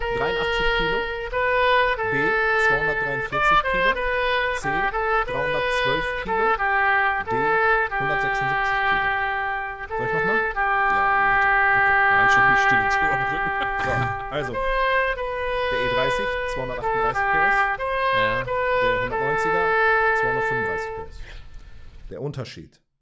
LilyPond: \new Staff \with { instrumentName = "oboe" } { \time 4/4 \tempo 4 = 91 ais'2 b'4 a'4~ | a'4 d''8 c''8 b'4 g'8 a'8 | b'4. a'8 g'4 a'4 | g'2. a'4 |
g'1~ | g'2 c''4 b'4~ | b'4. a'8 g'4 c''4 | b'4 a'2. | }